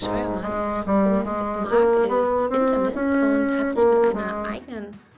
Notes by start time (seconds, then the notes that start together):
0.01 G#2
0.42 G#3
0.85 G3
1.24 G#3
1.70 A#3
2.08 B3
2.49 C4
2.95 C#4
3.75 A#3
4.13 G#3